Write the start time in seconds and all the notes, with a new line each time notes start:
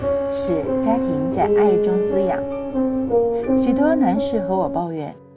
0.00 C#4
0.66 C4
1.41 G#3
2.09 C#4
2.74 C4
3.10 A#3
3.46 C4
4.13 C#4